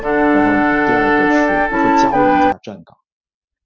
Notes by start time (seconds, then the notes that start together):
0.00 D3 D4 A4 F#5
1.27 D4
1.47 G5
1.69 C#4 E4 A5
2.11 B3 D4 B4 G5